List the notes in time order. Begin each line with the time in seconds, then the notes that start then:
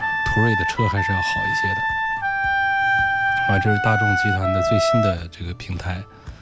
0.00 A5
0.76 B5
0.95 A5
2.21 G5
3.65 F#5
4.41 E5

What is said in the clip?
途锐的车还是要好一些的。啊，这是大众集团的最新的这个平台，